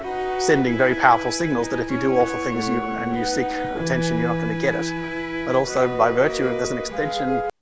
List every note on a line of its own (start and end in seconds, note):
0.00 0.63 D#4
0.00 0.62 F#4
0.00 1.89 B4
0.00 0.65 F#5
0.63 1.57 E4
0.63 3.14 E4
0.63 2.52 G#5
1.59 1.88 D#4
1.88 2.19 C#4
1.88 3.14 C#5
2.22 2.50 B3
2.50 3.12 A3
2.50 3.76 F#5
3.13 3.75 B3
3.13 3.73 D#4
3.13 7.50 B4
3.73 5.02 E3
3.73 5.61 E4
3.73 5.64 G#5
5.02 5.65 E4
5.63 6.26 B3
5.63 6.88 F#4
5.63 6.90 D#5
6.26 6.89 A#3
6.89 7.50 G#3
6.89 7.50 G#4
6.89 7.50 F5